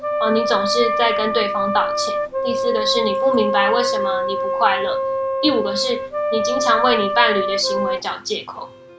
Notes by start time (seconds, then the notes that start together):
0.00 D5
2.31 C5
6.10 D5
7.61 C5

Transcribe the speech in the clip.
哦你总是在跟对方道歉。第四个是你不明白为什么你不快乐。第五个是你经常为你伴侣的行为找借口。